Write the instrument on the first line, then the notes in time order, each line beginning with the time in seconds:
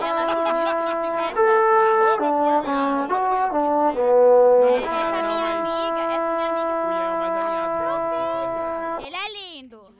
trombone
0.00 E4
1.35 A4
2.19 D4
2.65 C#4
3.09 F#4
3.51 D4
3.93 B3
4.82 E4